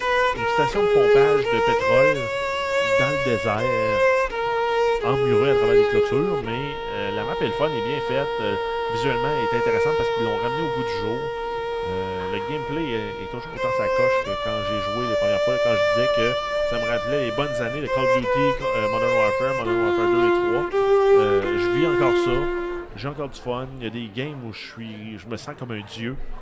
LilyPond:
\new Staff \with { instrumentName = "violin" } { \time 4/4 \tempo 4 = 84 b'8 ais'8 gis'4 ais'8 c''8 cis''4~ | cis''4 c''4 ais'4 gis'4~ | gis'4 ais'2.~ | ais'1~ |
ais'2. c''4 | d''1~ | d''4 c''8 b'8 c''4. f'8~ | f'4 g'4 f'2 | }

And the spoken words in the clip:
une station de pompage de pétrole dans le désert, emmurée à travers des clôtures. Mais euh, la map est le fun, est bien faite. euh, visuellement, elle est intéressante parce qu'ils l'ont ramené au goût du jour. Euh, le gameplay est, toujours autant sa coche que quand j'ai joué les premières fois, quand je disais que ça me rappelait les bonnes années de Call of Duty, Modern Warfare, Modern Warfare 2 et 3. Euh, je vis encore ça. J'ai encore du fun. Il y a des games où je suis, je me sens comme un dieu.